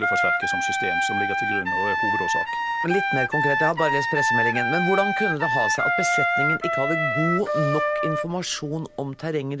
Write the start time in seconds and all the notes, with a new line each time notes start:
0.00 F5
0.41 G5
1.65 A5
2.46 A#5
2.89 G5
3.31 A5
3.76 A#5
4.14 A5
4.53 G5
5.39 A5
5.78 F5
6.61 E5
7.46 D5